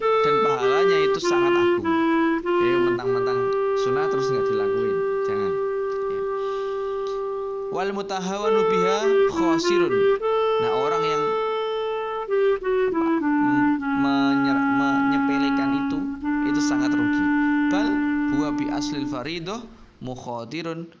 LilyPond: \new Staff \with { instrumentName = "clarinet" } { \time 4/4 \tempo 4 = 100 a'4 g'4 f'4 e'4 | f'4 g'2.~ | g'1~ | g'2 a'4 g'8 e'8 |
f'8 g'8 a'2.~ | a'8 g'8 fis'8 e'8 d'4 cis'4~ | cis'2. d'4~ | d'1 | }